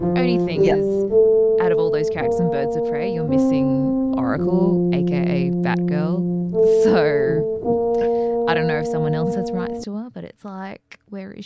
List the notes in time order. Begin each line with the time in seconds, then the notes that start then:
0.00 F3
0.56 G3
1.09 A3
2.19 A#3
3.27 C4
4.36 F3
6.52 A3
7.64 A#3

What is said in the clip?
Only thing Yeah. is, out of all those characters in Birds of Prey, you're missing Oracle, aka Batgirl. So I don't know if someone else has rights to her, but it's like, where is